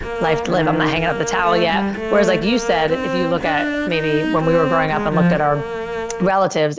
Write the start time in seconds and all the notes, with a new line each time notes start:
0.02 A#3
0.48 D#3
0.97 A#3
1.44 A3
1.70 G3
1.95 A3
2.43 A#3
2.88 C4
3.43 D4
3.90 D#4
4.39 C4
4.89 G#3
5.12 F3
5.36 A#3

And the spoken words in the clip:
life to live. I'm not hanging up the towel yet. Whereas, like you said, if you look at maybe when we were growing up and looked at our relatives,